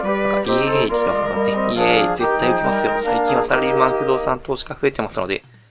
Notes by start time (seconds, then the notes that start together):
0.00 G3 G4 B4 D5
0.45 C4 D#4 G4 C5
0.66 A4
0.88 A#3 F4 A#4 D5
1.13 G#3
1.31 G3 A#3 D#5
1.53 C4
1.74 F3 D4 G#4 F5
2.18 D#3 D#4 G4 G5
2.40 F3 G#4
2.61 G3 A#4
2.84 G#3
3.03 A#3 D4 F5
3.27 G#4
3.48 D#3 A#3 G4 D#5